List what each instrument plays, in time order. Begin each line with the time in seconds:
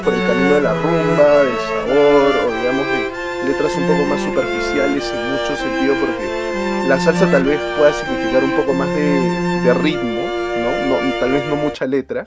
0.00 cello F#3, viola A4, violin C#5 F#5
0.61 cello E3, viola G#4, violin B4 E5
1.25 cello A3, viola A4, violin C#5
1.85 cello D4, violin D5 F5
2.47 cello E4, viola G4, violin C5 G5
3.10 cello F4, viola F4, violin A5
3.73 cello F3
4.02 cello G3
4.34 cello A3, violin F5
4.96 cello A#3, violin D5 G5
5.58 cello C4, viola E4, violin C5
5.92 cello A#3
6.18 cello A3, viola F4, violin A5
6.54 cello G3
6.84 cello F3
7.13 violin D5
7.26 violin E5
7.43 cello A#3, violin D5 G5
8.05 cello C4, viola E4, violin C5
8.65 cello F3, viola F4, violin A5
9.89 cello A#3, violin D5 F5